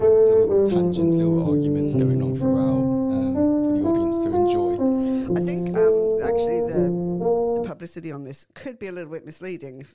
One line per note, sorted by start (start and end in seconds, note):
0.00 0.48 A3
0.49 0.70 G3
0.70 0.94 F3
0.97 1.44 E3
1.44 1.92 D3
1.92 2.40 C3
2.40 3.35 C4
3.35 3.83 D4
3.84 4.32 E4
4.32 4.78 F4
4.78 5.26 C4
5.28 5.74 F3
5.74 6.22 A3
6.23 6.71 A#3
6.74 7.20 F3
7.20 7.68 A#3